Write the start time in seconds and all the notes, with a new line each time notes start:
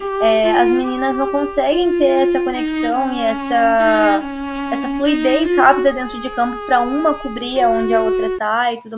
0.00 G4
0.43 F4
0.83 G4
1.71 F4
2.53 D#4
2.92 C#4
3.80 D#4
4.20 C#4
5.05 D#4
5.45 F4
5.66 F#4
5.86 G#4
7.55 F#4